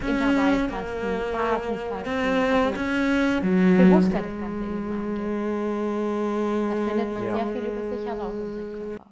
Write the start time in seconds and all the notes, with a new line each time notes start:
0.02 C#4
0.69 A#3
2.05 C4
2.75 C#4
3.41 F#3
4.15 G#3